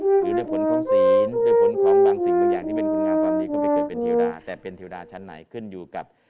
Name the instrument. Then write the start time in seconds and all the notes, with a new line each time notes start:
horn
0.00 G4
0.22 F4
0.46 D#4
0.85 C5
1.32 A#4
1.74 G4
2.15 F4
2.61 D#4
3.47 D4
3.92 A#3